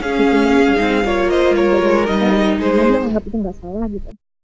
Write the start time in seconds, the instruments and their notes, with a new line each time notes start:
0.00 cello C#4, viola C#4, violin G#4 F5
0.75 cello C4, viola D#4
1.04 cello A#3, viola F4, violin C#5
1.29 violin C5 D#5
1.55 violin A#4 C#5
1.81 cello G#3
2.05 cello G3, viola D#4, violin D#5
2.57 cello G#3, violin G#4 C5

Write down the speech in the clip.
hukuman karena dia ngebegal tete gitu karena dia nganggap itu nggak salah gitu.